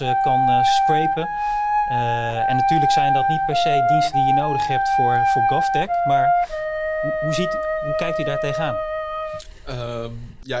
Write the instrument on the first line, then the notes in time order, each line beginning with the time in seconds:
flute
0.00 G5
1.15 G#5
2.34 G5
3.50 F5
4.12 G5
4.40 G#5
4.68 G5
5.87 F5
6.49 D#5